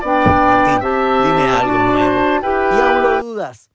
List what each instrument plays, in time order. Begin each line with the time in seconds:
0.00 bassoon B3, clarinet D4, oboe D5, flute G5
0.80 bassoon C4, clarinet G4, oboe E5, flute A5
1.61 bassoon D4, clarinet F#4, oboe D5
2.00 oboe C5
2.41 bassoon E4, clarinet G4, oboe B4, flute G5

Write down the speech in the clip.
Martín, dime algo nuevo. Y aún lo dudas.